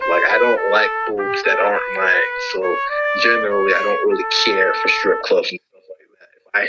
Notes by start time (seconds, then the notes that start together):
0.00 C5
0.28 B4
0.56 A4
1.18 G4
1.43 A4
1.73 B4
2.61 C#5
2.89 D5
3.50 C#5
4.10 A4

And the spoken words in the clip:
Like I don't like boobs that aren't mine. So generally I don't really care for strip clubs and stuff like that.